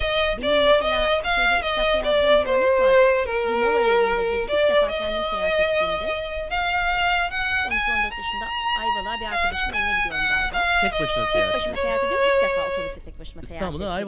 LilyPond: \new Staff \with { instrumentName = "violin" } { \time 4/4 \tempo 4 = 148 dis''4 d''4 dis''4 f''4 | dis''4 d''4 c''2 | ais'2. d''4 | dis''1 |
f''2 fis''4 gis''4 | ais''2. f''8 fis''8 | gis''4 fis''4 f''4 dis''4~ | dis''4 cis''2. | }